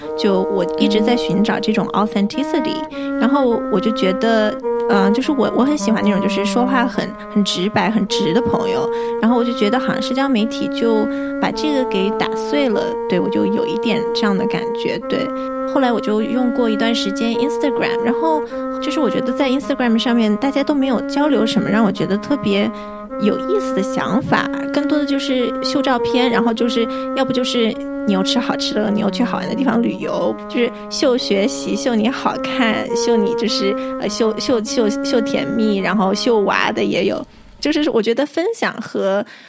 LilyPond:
\new Staff \with { instrumentName = "bassoon" } { \time 4/4 \tempo 4 = 52 dis2 dis'8 cis'8 c'4 | ais8 gis8 g4 gis4 ais4 | c'4 cis'4 a4 ais4~ | ais4 c'4 cis'4 ais4 |
c'4 gis4 cis'4 gis4 | c'4 cis'4 c'8 ais8 c'4 | cis'4 fis4 gis4 cis4 | c'8 ais8 c'8 gis8 cis'4 gis4 | }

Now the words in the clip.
就我一直在寻找这种 authenticity，然后我就觉得，嗯，就是我我很喜欢那种就是说话很很直白、很直的朋友。然后我就觉得，好像社交媒体就把这个给打碎了。对我就有一点这样的感觉，对。后来我就用过一段时间 Instagram，然后 就是我觉得在 Instagram 上面大家都没有交流什么让我觉得特别 有意思的想法，更多的就是秀照片，然后就是要不就是你又吃好吃的，你又去好玩的地方旅游，就是秀学习，秀你好看，秀你就是呃秀秀秀秀甜蜜，然后秀娃的也有，就是我觉得分享和